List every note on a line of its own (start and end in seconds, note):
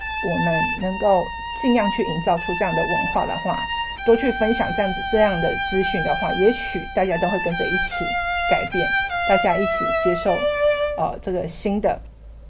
0.00 0.79 A5
0.80 2.36 A#5
2.36 3.15 A5
3.17 3.96 A#5
3.97 7.10 G5
7.10 7.50 A5
7.50 7.90 G5
7.90 8.69 F5
8.71 9.09 G5
9.09 9.48 F5
9.48 10.26 E5
10.26 11.05 D5